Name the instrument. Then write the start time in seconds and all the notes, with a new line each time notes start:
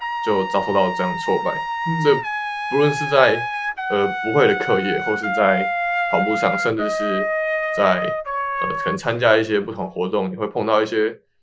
trumpet
0.00 A#5
2.23 G#5
3.76 F#5
5.22 F5
6.78 D#5
8.25 C#5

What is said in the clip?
就遭受到这样的挫败。嗯。这不论是在呃不会的课业，或是在跑步上，甚至是在呃可能参加一些不同活动，你会碰到一些